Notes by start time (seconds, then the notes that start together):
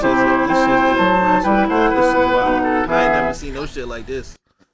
0.00 C3 E4 G4 C5
0.47 C4 C5 G5
0.97 F#3 A5
1.19 D#4
1.42 G3 E4 B4 G5
1.68 A3 C5 F#5
1.90 B3 B4
2.40 B2 D#4
2.63 A4
2.86 E3 B3 G#4 E5